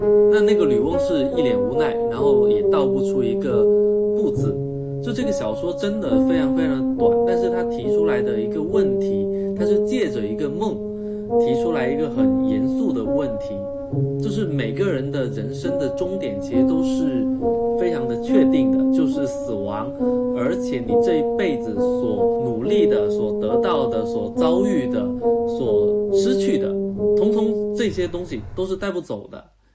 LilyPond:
\new Staff \with { instrumentName = "tuba" } { \time 4/4 \tempo 4 = 69 gis4 cis'8 b8 ais8 gis8 g4 | gis4 cis4 cis'4 c'4 | ais4 gis4 g4 gis4~ | gis4 ais4 c'4 cis'4 |
cis2 cis'4 c'4 | ais4 c'4 cis'4 b4 | ais4 b8 ais8 gis4 ais4 | b4 ais8 gis8 g4 gis4 | }